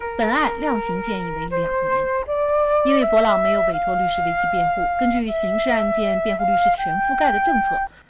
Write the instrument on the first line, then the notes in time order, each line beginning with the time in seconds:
flute
0.00 A#4
1.50 C5
2.27 D5
3.01 E5
3.72 F5
5.27 E5
6.38 F5
6.76 G5